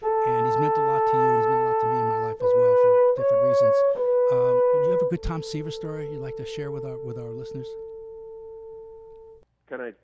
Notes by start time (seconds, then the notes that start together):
0.02 A4
2.40 B4
3.16 C#5
3.95 B4
5.14 A4